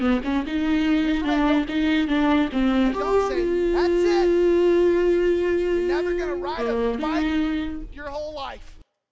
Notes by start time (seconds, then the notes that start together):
0.00 B3
0.24 C#4
0.46 D#4
1.24 D4
1.68 D#4
2.07 D4
2.52 C4
2.93 G4
3.33 F4
6.57 A#3
6.98 D#4